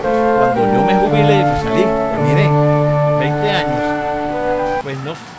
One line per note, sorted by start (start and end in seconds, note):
0.00 0.55 A3
0.00 0.54 A4
0.00 0.54 C5
0.00 0.55 F5
0.54 1.07 G3
0.54 1.61 D4
0.54 1.07 A#4
0.54 1.08 G5
1.07 1.61 D3
1.07 4.31 A4
1.07 1.62 F5
1.61 2.15 A3
1.61 2.14 C#4
1.61 2.16 E5
2.16 3.75 D3
2.16 4.81 D4
2.16 3.21 D5
3.21 4.55 F#5
3.75 4.29 D4
4.30 4.81 B3
4.30 4.81 B4
4.56 4.81 G5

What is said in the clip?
cuando yo me jubilé, me salí, terminé, 20 años, pues no,